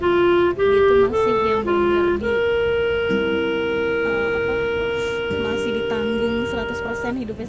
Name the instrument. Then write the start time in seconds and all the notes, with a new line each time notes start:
clarinet
0.00 F4
0.56 G4
1.10 A4
1.64 F4
2.20 A#4